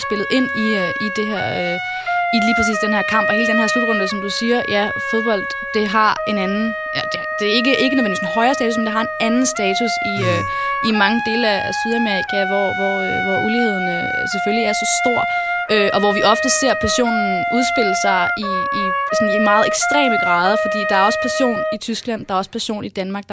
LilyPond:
\new Staff \with { instrumentName = "trumpet" } { \time 4/4 \tempo 4 = 88 cis''2 fis''4 f''4 | dis''2 cis''2~ | cis''4 dis''2.~ | dis''2 f''4 cis''4 |
gis''2 fis''2~ | fis''4 f''2 dis''4~ | dis''4 f''2 cis''4 | dis''4 f''4 dis''2 | }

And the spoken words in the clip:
spillet ind i, øh, i det her, øh, i lige præcis den her kamp, og hele den her slutrunde, som du siger, ja, fodbold, det har en anden, ja, det, det er ikke, ikke nødvendigvis en højere status, men det har en anden status i, mm. øh, i mange dele af Sydamerika, hvor, hvor, øh, hvor uligheden øh, selvfølgelig er så stor, øh, og hvor vi ofte ser passionen udspille sig i, i, sådan i meget ekstreme grader, fordi der er også passion i Tyskland, der er også passion i Danmark, der